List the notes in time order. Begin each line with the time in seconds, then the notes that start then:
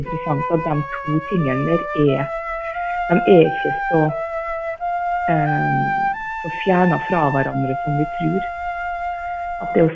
0.04 B4
0.71 C#5
1.37 D5
2.06 E5
2.73 F5
3.43 G5
4.08 E5
4.79 F5
5.46 G5
6.13 A5
7.49 F5